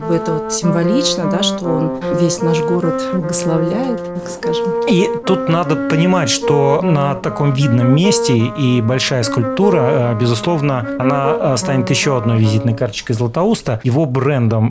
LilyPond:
\new Staff \with { instrumentName = "bassoon" } { \time 4/4 \tempo 4 = 150 a4. g8 f4 g4 | c4 f4 ais4 c'4 | f2. ais4~ | ais4 c'4 cis'2 |
ais4 fis4 gis4 cis'8 c'8 | ais4 gis2 cis'8 c'8 | ais4 gis2 cis'8 c'8 | ais8 gis8 fis4 gis4 cis4 | }